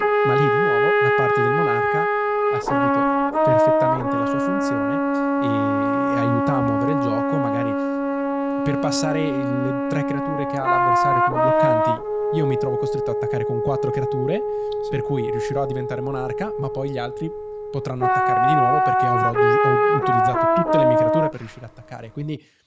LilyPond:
\new Staff \with { instrumentName = "trombone" } { \time 4/4 \tempo 4 = 90 gis'1 | cis'4 dis'4 cis'2~ | cis'1~ | cis'1 |
f'4 dis'4 gis'2~ | gis'1~ | gis'2. fis'4~ | fis'4 gis'4 fis'8 e'8 dis'4 | }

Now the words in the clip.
ma lì di nuovo la parte del monarca ha servito perfettamente la sua funzione e, e aiuta a muovere il gioco, magari per passare le tre creature che ha l'avversario come bloccanti, io mi trovo costretto ad attaccare con quattro creature, sì. per cui riuscirò a diventare monarca, ma poi gli altri potranno attaccarmi di nuovo perché avrò ho utilizzato tutte le mie creature per riuscire ad attaccare. Quindi